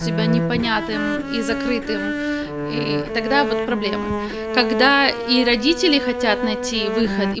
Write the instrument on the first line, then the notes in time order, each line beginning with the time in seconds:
cello
0.00 E3
0.62 E4
0.92 D4
1.21 C#4
1.85 D4
2.45 D3
3.08 A3
3.68 G#3
4.31 A3
4.91 A#3
5.53 B3
6.73 A3
7.06 G3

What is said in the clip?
себя непонятым и закрытым, и тогда вот проблемы. Когда и родители хотят найти выход и